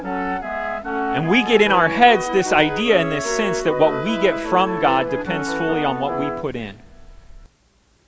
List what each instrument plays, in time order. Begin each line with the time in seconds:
0.00 bassoon F#3, clarinet C#4, oboe A4, flute F#5
0.40 bassoon G#3, clarinet B3, oboe G#4, flute E5
0.82 bassoon A3, clarinet C#4, oboe F#4, flute F#5
1.20 bassoon G#3, clarinet B3, oboe G#4, flute G#5
1.44 oboe A4
1.62 bassoon E3, clarinet E4, oboe B4
1.78 oboe C#5
1.98 bassoon B3, clarinet F#4, oboe D#5, flute F#5
2.25 clarinet E4
2.41 bassoon D#4, clarinet F#4, oboe B4
2.64 clarinet G#4
2.83 bassoon C#4, oboe C#5, flute E5
3.22 bassoon A#3, clarinet F#4
3.63 bassoon B3, oboe B4, flute D#5
3.82 bassoon A3
4.04 bassoon G#3, clarinet E4, flute E5
4.42 bassoon A3, flute C#5
4.66 oboe A4
4.82 bassoon E3, flute B4
5.07 oboe G#4
5.14 clarinet D4
5.24 bassoon F#3, clarinet C#4, oboe F#4, flute A4
5.44 bassoon E3
5.64 bassoon D#3, clarinet B3
5.86 bassoon B2
6.03 bassoon E3, oboe E4, flute G#4